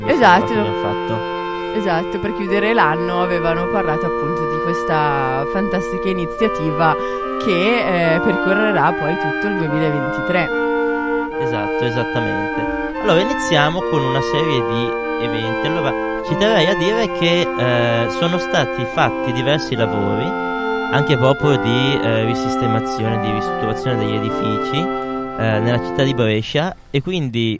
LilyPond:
<<
  \new Staff \with { instrumentName = "oboe" } { \time 4/4 \tempo 4 = 73 c''2. d''4~ | d''1~ | d''8. dis''4 f''4 g''4 f''16~ | f''4.~ f''16 g''2 a''16~ |
a''8. ais''4 g''2 a''16~ | a''8. g''2.~ g''16 | f''2. e''4 | d''4 e''2 a'4 | }
  \new Staff \with { instrumentName = "saxophone" } { \time 4/4 a'2. ais'4~ | ais'2.~ ais'8. d''16~ | d''4~ d''16 c''8 ais'8 gis'8 g'4 c''16~ | c''8. ais'2. c''16~ |
c''8. d''2 c''4~ c''16~ | c''2.~ c''8 ais'8 | a'2 g'2~ | g'2. f'4 | }
  \new Staff \with { instrumentName = "clarinet" } { \time 4/4 f'1~ | f'2.~ f'8. g'16~ | g'4.~ g'16 f'4 dis'4~ dis'16~ | dis'8. d'4 dis'2~ dis'16~ |
dis'8. f'4. dis'16 d'16 e'4 f'16~ | f'2. e'4 | c'2 d'4 c'4 | b4 c'2. | }
  \new Staff \with { instrumentName = "bassoon" } { \time 4/4 f2. ais4~ | ais2.~ ais8. b16~ | b8. c'4 d'4 dis'4 gis16~ | gis8. ais4 dis4 dis'8 d'8 c'16~ |
c'8. ais2 a4 g16 | f4 c'2 c4 | f4 a4 b4 c'4 | g8 f8 e8 d8 c4 f4 | }
>>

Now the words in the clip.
mi esatto. che abbiamo fatto. Esatto, per chiudere l'anno avevano parlato appunto di questa fantastica iniziativa che eh, percorrerà poi tutto il 2023. Esatto, esattamente. Allora iniziamo con una serie di eventi. Allora ci terrei a dire che eh, sono stati fatti diversi lavori anche proprio di eh, risistemazione, di ristrutturazione degli edifici eh, nella città di Brescia e quindi